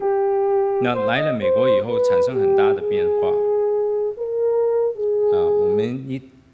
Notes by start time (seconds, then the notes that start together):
0.00 G4
0.93 C5
1.15 D#5
1.40 C5
1.87 B4
2.31 G4
2.77 G#4
4.17 A#4
4.95 G#4